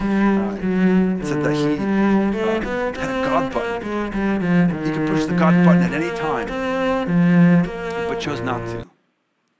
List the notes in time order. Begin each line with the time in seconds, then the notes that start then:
0.00 G3
0.61 F#3
1.21 D3
1.77 G3
2.32 A3
2.64 B3
2.95 C4
3.51 A#3
3.82 G#3
4.13 G3
4.40 F3
4.71 D#3
5.28 F3
5.88 A#3
6.48 C4
7.06 F3
7.64 A#3
8.25 A#2